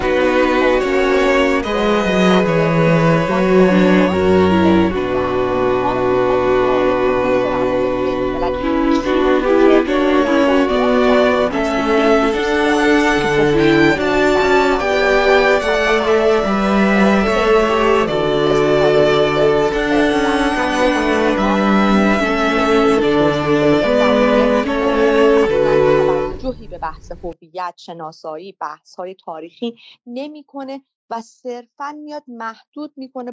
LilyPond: <<
  \new Staff \with { instrumentName = "violin" } { \time 4/4 \tempo 4 = 73 b'4 cis''4 dis''4 cis''4~ | cis''2 b'2~ | b'1 | cis''4 d''4 e''4 fis''4~ |
fis''8 g''8 a''4 g''4 fis''8 e''8~ | e''2 d''2 | fis''2 e''2 | d''2 cis''4 b'4 | }
  \new Staff \with { instrumentName = "violin" } { \time 4/4 fis'2 b'2~ | b'4 ais'4 fis'2~ | fis'2~ fis'8 e'8 fis'8 g'8 | fis'8 e'16 fis'4~ fis'16 a'2~ |
a'4 d''2.~ | d''4 cis''4 a'2~ | a'4 b'2 a'4~ | a'4 b'4 a'2 | }
  \new Staff \with { instrumentName = "viola" } { \time 4/4 dis'4 cis'4 gis'2 | fis'8 d'8 fis'8 e'8 d'2~ | d'2~ d'8 cis'8 d'8 e'8 | d'8 cis'8 b4 cis'4 d'4~ |
d'8 e'8 fis'4 g'4 a'4 | b'4 a'8 g'8 fis'2 | d'2. cis'4 | d'4 b4 cis'4 fis'4 | }
  \new Staff \with { instrumentName = "cello" } { \time 4/4 b4 ais4 gis8 fis8 e4 | fis4 fis,4 b,2~ | b,2. b4 | ais4 b4 a4 d'4 |
d4 d'8 cis'8 b4 a4 | g4 a4 d2 | d'8 cis'8 b8 a8 g4 a4 | d4 gis4 a4 d4 | }
>>